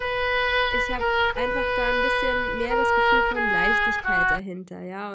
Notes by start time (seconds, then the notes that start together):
0.00 B4
0.99 A#4
1.35 B4
2.69 A#4
3.34 G#4
4.04 F#4